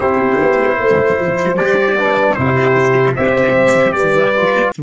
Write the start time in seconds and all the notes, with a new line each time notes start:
0.00 C4 E4 G4 C5
0.41 B3
0.78 A3 C5
1.18 F3
1.56 G3 G4 D5
1.97 D4 B4
2.33 C3 E4 G4 C5
3.15 C4 G4 C5 E5
3.92 G3 B4 D5
4.36 F4